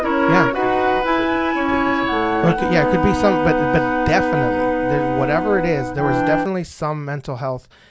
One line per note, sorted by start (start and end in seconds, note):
0.00 0.53 C#4
0.00 0.50 E4
0.00 0.53 A#4
0.00 0.53 C#5
0.51 1.04 D#4
0.51 1.01 F#4
0.51 1.54 B4
0.51 1.04 F#5
1.03 2.55 E4
1.03 1.54 E4
1.03 2.05 G#5
1.54 2.05 C#4
1.54 2.56 C#5
2.05 2.56 A3
2.05 5.96 F#5
2.56 5.97 B3
2.56 5.96 D#4
2.56 6.46 B4
5.96 6.46 E3
5.96 6.46 D4
5.96 6.46 G5